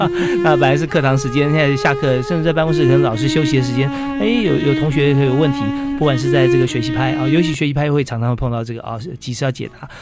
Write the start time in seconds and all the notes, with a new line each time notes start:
0.00 F4
0.88 G#4
2.66 F4
3.13 D#4
3.56 C#4
4.43 D#4
4.91 C#4
6.02 D#4
6.23 F4
6.69 D#4